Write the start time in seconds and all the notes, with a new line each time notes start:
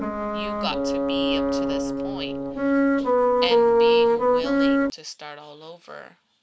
0.00 G#3
0.69 C#3
2.54 C#4
3.03 B3
3.48 A#3
4.18 B3
4.42 C#4